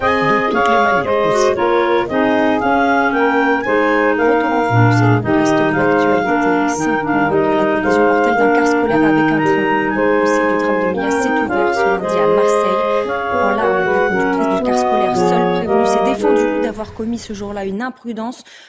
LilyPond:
<<
  \new Staff \with { instrumentName = "clarinet" } { \time 4/4 \tempo 4 = 115 gis''4 f''4 dis''4 cis''4 | dis''4 f''4 g''4 gis''4 | f''2 dis''4 f''4~ | f''4 g''8 f''8 dis''4 f''4~ |
f''4 g''4 ais''4 gis''4~ | gis''4 g''4 f''4 dis''4~ | dis''4 f''4 fis''4. e''8 | dis''4 cis''4 dis''4 b'4 | }
  \new Staff \with { instrumentName = "saxophone" } { \time 4/4 dis''4 cis''4 c''4 ais'4 | gis'2 ais'4 c''4 | ais'4. gis'8 g'4 c''4 | ais'2. c''4 |
ais'2. c''4~ | c''4 ais'4 gis'8 ais'8 c''4~ | c''4 cis''4. b'8 ais'4 | fis'4 gis'4 ais'4 gis'4 | }
  \new Staff \with { instrumentName = "clarinet" } { \time 4/4 gis'2~ gis'8 fis'8 f'4 | dis'4 cis'2 dis'4~ | dis'4 d'4 dis'2 | d'4 dis'8 d'8 dis'2 |
d'4 dis'2.~ | dis'4 cis'8 dis'8 f'8 g'8 gis'4~ | gis'2 fis'4 cis'4 | b2 ais4 dis'4 | }
  \new Staff \with { instrumentName = "tuba" } { \time 4/4 c'4 cis'4 gis4 ais4 | c'4 cis'4 ais4 gis4 | ais4 ais,4 dis4 gis4 | ais4 dis4 g4 gis4 |
ais4 dis4 g4 gis4~ | gis4 ais8 c'8 cis'4 gis4~ | gis4 cis'8 b8 ais8 gis8 fis4 | b4 f4 g4 gis4 | }
>>